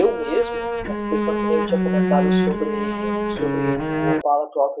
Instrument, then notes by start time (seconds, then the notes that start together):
cello
0.00 A#3
0.86 G#3
1.69 F#3
2.51 G#3
3.38 C#3
3.78 D#3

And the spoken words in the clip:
Eu mesmo, essa questão que nem eu tinha comentado sobre, sobre o Opala atual que